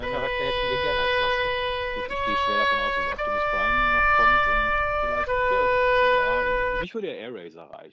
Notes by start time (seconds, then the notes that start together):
0.01 B4
2.09 C#5
3.17 D5
5.27 B4